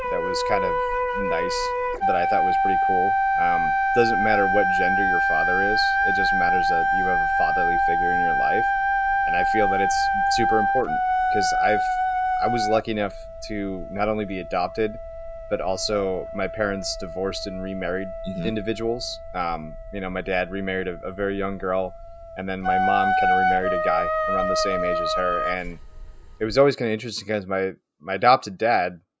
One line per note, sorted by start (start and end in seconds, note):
0.00 1.97 B4
1.99 10.85 G5
10.86 12.78 F#5
12.78 22.61 E5
22.61 23.60 F#5
23.61 25.58 D#5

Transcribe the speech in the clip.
that was kind of nice that I thought was pretty cool. Um, doesn't matter what gender your father is, it just matters that you have a fatherly figure in your life. And I feel that it's super important because I've I was lucky enough to not only be adopted, but also my parents divorced and remarried Mhm. individuals. Um, you know, my dad remarried a, a very young girl, and then my mom kind of remarried a guy around the same age as her. And it was always kind of interesting because my my adopted dad